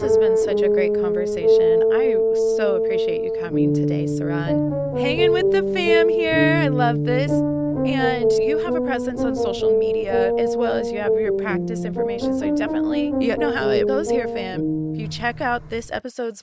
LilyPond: \new Staff \with { instrumentName = "tuba" } { \time 4/4 \tempo 4 = 128 a4 gis2 a4~ | a2.~ a8 d8~ | d4. d'8 cis'8 b8 a8 g8~ | g8 a4 d2 d'8~ |
d'8 c'8 ais8 a4 b4 c'8 | ais8 a4 ais2 a8 | g8 f4 ais8 c'8 d'8 dis'8 d'8 | c'8 ais8 gis4 ais4 dis4 | }